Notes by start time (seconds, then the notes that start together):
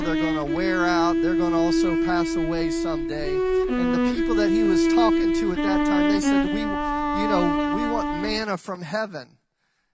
0.00 D#4
0.47 E4
3.23 F#4
3.68 B3
4.16 E4
5.56 D4
6.22 C#4
6.44 D4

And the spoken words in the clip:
They're going to wear out. They're going to also pass away someday. And the people that he was talking to at that time, they said, we, you know, we want manna from heaven.